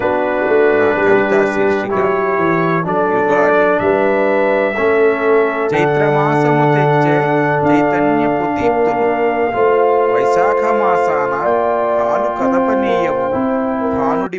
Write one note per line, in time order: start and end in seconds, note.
0.00 0.45 B3
0.00 1.88 D4
0.00 0.93 F#4
0.00 1.89 B4
0.47 0.95 A3
0.95 1.91 G3
0.95 2.86 G4
1.88 2.37 F#3
1.88 2.84 E4
1.88 2.85 C#5
2.37 2.84 E3
2.84 3.80 F#3
2.84 4.74 D4
2.84 3.81 A4
2.84 3.79 D5
3.79 4.75 G3
3.79 4.74 B4
3.79 5.69 E5
4.74 5.71 A3
4.74 5.71 C#4
4.74 8.55 A4
5.71 7.61 D3
5.71 9.52 D4
5.71 7.62 F#5
7.62 8.57 D4
7.62 11.44 F5
8.57 9.53 A#3
8.57 9.52 A#4
9.53 11.43 A3
9.53 13.31 F4
9.53 11.41 C5
11.41 12.39 A#3
11.41 12.36 D5
11.41 14.27 G5
12.38 12.86 C4
12.38 13.80 C5
12.86 13.33 A#3
13.31 14.27 C4
13.31 14.26 E4
13.80 14.27 A#4